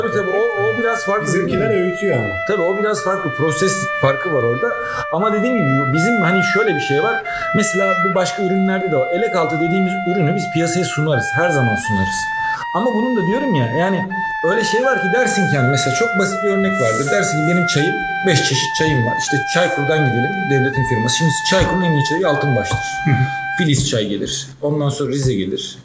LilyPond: \new Staff \with { instrumentName = "trumpet" } { \time 4/4 \tempo 4 = 81 d''2 e''2 | d''2. e''4 | f''4 g''8. f''16 e''4 f''4~ | f''2. g''4 |
a''4 ais''2 a''4 | g''4 f''4 e''4 f''4 | g''4 a''4 g''2 | a''2 g''2 | }